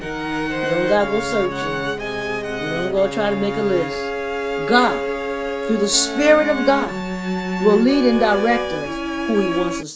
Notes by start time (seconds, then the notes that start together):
0.00 D#3 D#4 A#4 F#5
0.49 C5
0.97 C#3 G#3 C#5 F5
1.51 F#5
1.97 C3 D#5 G#5
2.43 F#5
2.93 C#3 G#4 C#5 F5
3.95 C#4
5.89 A3 C#4 F#5
6.39 G#3
6.87 F#3 F#4 A5
7.85 B3 D5 G#5
8.84 C#4 E4 C#5